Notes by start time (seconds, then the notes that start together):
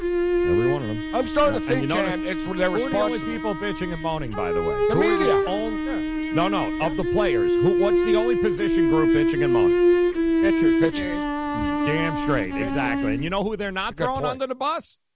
0.00 F4
0.78 D#4
4.32 G#4
5.08 G4
5.47 D#4
7.02 F4
8.59 E4
9.34 F4
10.15 E4
10.92 D4
12.48 C#4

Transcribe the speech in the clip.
Every one of them. I'm starting to think, you notice- Ken, it's they're Who are the only people bitching and moaning, by the way? The Who are media. only- No, no, of the players. Who? What's the only position group bitching and moaning? Pitchers. Pitchers. Damn straight, Pitchers. exactly. And you know who they're not throwing point. under the bus?